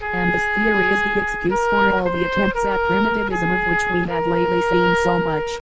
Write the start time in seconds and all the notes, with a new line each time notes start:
0.00 G#4
1.50 A#4
2.04 C5
2.54 A#4
3.31 G#4
4.09 A#4